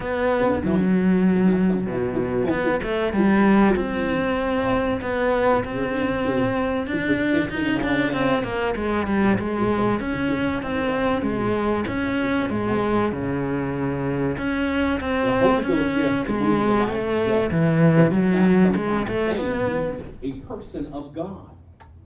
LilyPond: \new Staff \with { instrumentName = "cello" } { \time 4/4 \tempo 4 = 96 b4 fis2 b,4 | b8 a8 g4 c'2 | b4 c'2 d'4 | dis'8 d'8 c'8 ais8 gis8 g8 gis4 |
cis'4 c'4 gis4 cis'4 | gis4 cis2 cis'4 | c'4 cis'4 gis4 a4 | e4 fis4 gis8 a8 b4 | }